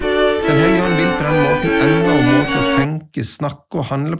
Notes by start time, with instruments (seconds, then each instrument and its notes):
0.00 cello D4, viola F#4, violin A4 D5
0.41 cello C#4, viola E4, violin E5
0.82 cello C4, viola D4, violin F#5
1.21 cello B3, violin B4 G5
1.62 cello C#4, viola E4, violin A4
2.03 viola D4, cello D4, violin F#5
2.24 violin B4
2.44 cello A#3, viola C#4, violin C#5